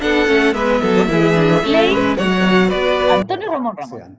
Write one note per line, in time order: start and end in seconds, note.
0.00 0.28 B3
0.00 0.26 D4
0.00 0.55 A4
0.00 0.53 F#5
0.26 0.54 A3
0.26 0.52 C#4
0.52 0.81 G#3
0.52 1.06 B3
0.52 0.81 B4
0.52 2.15 E5
0.81 1.09 F#3
0.81 1.08 A4
1.07 1.63 E3
1.07 1.34 E4
1.07 1.65 G#4
1.34 1.61 D4
1.63 1.89 A3
1.63 2.18 C#4
1.63 1.90 A4
1.89 2.16 G#3
1.89 2.17 B4
2.17 2.72 F#3
2.17 3.22 F#4
2.17 2.67 C#5
2.17 2.70 F#5
2.67 3.22 B3
2.67 3.21 B4
2.67 3.22 D5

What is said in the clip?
Sí, Antonio Ramón Ramón. Por ley. Antonio Ramón Ramón. Antonio Ramón Ramón.